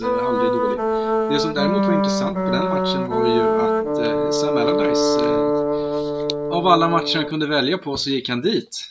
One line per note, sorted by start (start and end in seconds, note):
0.02 0.76 B3
0.76 1.53 A3
1.55 2.32 G3
2.34 3.09 F#3
3.09 3.83 A3
3.83 7.29 D3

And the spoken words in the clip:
Mm. Eh, aldrig dålig. Det som däremot var intressant på den matchen var ju att eh, Sam Allardyce eh, av alla matcher han kunde välja på så gick han dit.